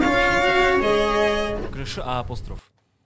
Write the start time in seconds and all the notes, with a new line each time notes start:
0.00 C#4 F4 C#5 F5
0.41 F#4
0.79 G#3 G#4 D#5